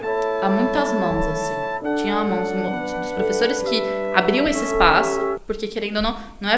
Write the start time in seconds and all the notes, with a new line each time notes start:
0.00 A3 E4 C#5 A5
1.81 D4 A4 F#5
2.26 C#4
2.70 B3 B4
3.16 A3
3.61 G3 E5
4.50 A3 C#4 A4
4.95 G4